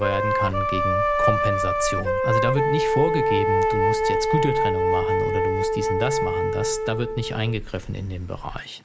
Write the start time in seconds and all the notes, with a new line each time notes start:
0.00 C5
0.52 D5
2.04 C5
2.55 A4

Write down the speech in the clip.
werden kann gegen Kompensation. Also da wird nicht vorgegeben, du musst jetzt Gütertrennung machen oder du musst dies und das machen. Das, da wird nicht eingegriffen in den Bereich.